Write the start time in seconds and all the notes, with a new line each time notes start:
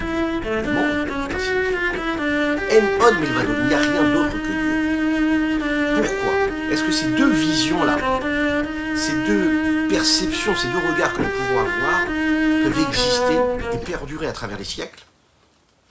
0.00 E4
0.43 A3
0.64 D4
1.09 C#4
1.32 F#4
1.73 F4
1.96 E4
2.18 D4
2.57 G4
3.03 F4
3.22 D#4
3.44 D4
4.31 D#4
5.60 D4
6.06 G4
6.48 D#4
7.78 D4
8.00 C4
8.21 D4
8.64 D#4
10.32 F4
11.23 G4
11.65 F4
12.06 D#4
12.72 C#4
12.95 B3
13.60 A#3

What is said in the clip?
Dieu, le monde est insignifiant. En on milvado, il n'y a rien d'autre que Dieu. Pourquoi Est-ce que ces deux visions-là, ces deux perceptions, ces deux regards que nous pouvons avoir, peuvent exister et perdurer à travers les siècles